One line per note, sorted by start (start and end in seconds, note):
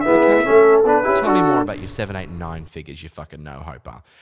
0.00 0.43 B3
0.00 0.45 E4
0.00 0.44 G#4
0.00 0.81 E5
0.43 0.84 A3
0.43 0.84 C#4
0.43 1.04 A4
0.84 1.04 B3
0.84 1.03 D4
0.84 1.27 B4
1.03 1.24 C#4
1.03 1.23 E4
1.03 1.24 G4
1.24 1.64 D4
1.24 1.65 F#4
1.24 1.68 A4